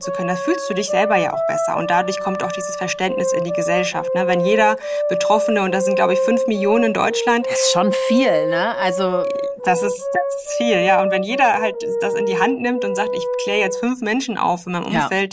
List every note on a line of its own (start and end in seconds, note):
0.01 0.87 C#5
0.87 1.30 D5
1.31 1.74 E5
1.74 3.05 D5
3.06 3.47 C5
3.47 3.91 D5
3.93 4.80 C5
4.80 5.66 D5
5.66 6.52 C5
6.52 6.95 C#5
6.99 7.39 A#4
7.39 8.69 C5
8.69 9.56 C#5
9.58 9.98 B4
9.98 10.42 C#5
10.45 11.28 D5
11.28 11.50 C#5
11.53 11.73 B4
11.73 12.60 A#4
12.61 13.92 B4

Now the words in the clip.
zu können. Da fühlst du dich selber ja auch besser und dadurch kommt auch dieses Verständnis in die Gesellschaft. Ne? Wenn jeder Betroffene, und das sind glaube ich fünf Millionen in Deutschland. Das ist schon viel, ne? Also das ist, das ist viel, ja. Und wenn jeder halt das in die Hand nimmt und sagt, ich kläre jetzt fünf Menschen auf in meinem Umfeld,